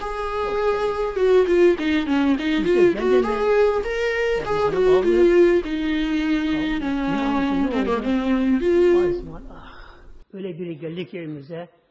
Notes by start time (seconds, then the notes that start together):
0.00 G#4
1.16 F#4
1.46 F4
1.78 D#4
2.06 C#4
2.38 D#4
2.64 F4
2.98 F#4
3.23 G#4
3.83 A#4
4.45 G#4
4.72 F#4
5.02 F4
5.64 D#4
6.80 C#4
7.71 C4
7.86 A#3
8.03 C4
8.60 F4